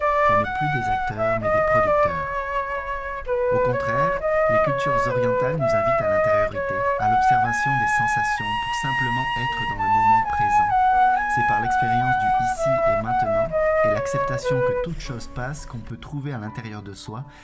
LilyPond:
\new Staff \with { instrumentName = "flute" } { \time 4/4 \tempo 4 = 129 d''4 fis''4. e''8 dis''4 | d''8 cis''2~ cis''8 b'4 | cis''4 dis''4 cis''4 b'4 | e''4 dis''4 cis''4 fis''4 |
gis''2 ais''2~ | ais''4 a''4 gis''4 fis''4 | gis''4 fis''2 e''4 | fis''8 e''8 dis''4 cis''4 b'4 | }